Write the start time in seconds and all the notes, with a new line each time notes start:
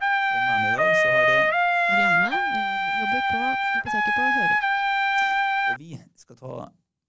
0.00 G5
0.77 D#5
1.51 F5
2.30 G5
3.85 G#5
4.60 G5